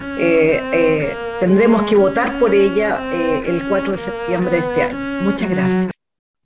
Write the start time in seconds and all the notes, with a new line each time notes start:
0.00 C#4
0.51 C4
1.01 A#3
1.46 G#3
1.96 C#4
2.94 C4
3.44 C#4
3.94 A#3
4.42 B3
4.91 C#4
5.40 F#3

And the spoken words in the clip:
eh, eh, tendremos que votar por ella eh, el 4 de septiembre de este año. Muchas gracias.